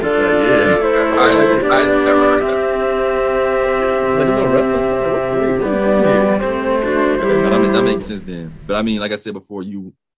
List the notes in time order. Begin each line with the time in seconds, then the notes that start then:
0.00 D4 F4 A4 D5
0.77 A3 E4 C5
1.59 B3 D4 G4 D5
2.40 C4 E5
4.04 C3
5.60 G3 B3 D5
6.39 A3 C4 C5
6.82 D4 F#4
7.18 G3 E4 G4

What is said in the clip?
That's that, yeah. So I I, like, wait, I never heard that. Was like, there's no wrestling. So I'm like, what? Wait, what are we doing here? Okay, now that, that makes sense then. But I mean, like I said before, you